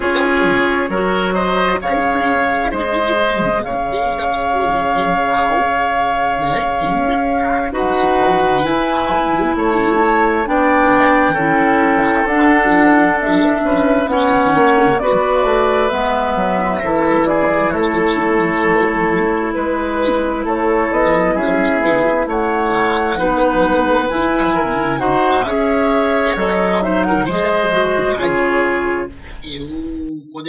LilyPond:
<<
  \new Staff \with { instrumentName = "flute" } { \time 4/4 \tempo 4 = 66 cis''4. dis''8 f''4 dis''4 | f''1~ | f''8 fis''4 gis''4 a''4 g''8~ | g''4. fis''4 e''4 fis''8~ |
fis''8 d''4 e''4. d''8 cis''8~ | cis''4. b'4 cis''8 dis''8 e''8~ | e''8 fis''2 gis''4 fis''8 | e''4 dis''8 e''16 fis''16 dis''4 cis''4 | }
  \new Staff \with { instrumentName = "oboe" } { \time 4/4 gis'4 ais'8 c''8 cis''4 c''4 | cis''1~ | cis''8 b'2 cis''4 d''8~ | d''8 a'2~ a'8 b'8 cis''8~ |
cis''8 b'2 a'8 gis'8 a'8~ | a'4. b'4 a'4 gis'8~ | gis'8 cis''4 b'4. ais'8 c''8 | cis''4. c''16 ais'16 c''4 gis'4 | }
  \new Staff \with { instrumentName = "clarinet" } { \time 4/4 f'4 fis'4 gis'2~ | gis'1~ | gis'8 fis'4 e'2 d'8~ | d'8 e'4 d'2 cis'8~ |
cis'8 fis'4 b4 e'4.~ | e'1~ | e'4. dis'4 e'4 fis'8 | gis'4 a'8 dis'8 gis'8 fis'8 f'4 | }
  \new Staff \with { instrumentName = "bassoon" } { \time 4/4 cis'4 fis4 cis4 gis4 | cis2.~ cis8 cis'8~ | cis'8 dis'4 e'4 a4 b8~ | b8 cis'4 d'4. cis'8 b8 |
ais8 b8 a8 gis8 fis8 e4 a8~ | a4. gis4 a8 b8 cis'8 | b8 a4 b4 e'4 dis'8 | cis'4 fis4 gis4 cis4 | }
>>